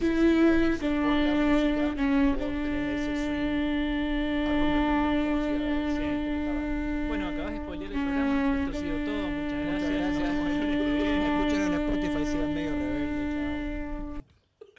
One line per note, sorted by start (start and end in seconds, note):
0.01 0.80 E4
0.81 1.96 D4
1.96 2.36 C#4
2.39 7.92 D4
7.92 8.71 C#4
8.72 14.20 D4